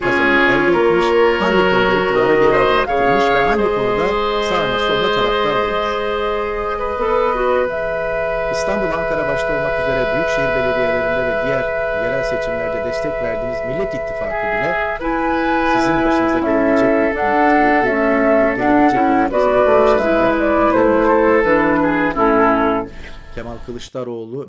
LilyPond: <<
  \new Staff \with { instrumentName = "flute" } { \time 4/4 \tempo 4 = 84 cis''2. dis''4 | f''4 dis''2.~ | dis''2~ dis''8. e''4~ e''16~ | e''1~ |
e''1~ | e''4 gis''2 e''4 | fis''4 e''4 fis''4 d''4 | e''8 d''8 c''4 b'4 a'4 | }
  \new Staff \with { instrumentName = "oboe" } { \time 4/4 gis'4 ais'2~ ais'8 c''8 | cis''4 c''2.~ | c''4. b'2~ b'8~ | b'1~ |
b'1 | gis'4 b'2 a'4~ | a'2. b'4~ | b'4. a'4 gis'8 e'4 | }
  \new Staff \with { instrumentName = "clarinet" } { \time 4/4 f'2 fis'2 | gis'1~ | gis'4.~ gis'16 a'8 fis'8 gis'4~ gis'16~ | gis'1~ |
gis'1~ | gis'4 e'2. | d'4 a4 d'8 e'8 fis'4 | e'2 d'4 cis'4 | }
  \new Staff \with { instrumentName = "bassoon" } { \time 4/4 cis'4 ais4 fis4 dis4 | cis4 gis2.~ | gis4.~ gis16 b4 e4~ e16~ | e1~ |
e1~ | e2 e'4 cis'4 | d'4 cis'4 d'8 cis'8 b8 a8 | gis4 a4 e4 a,4 | }
>>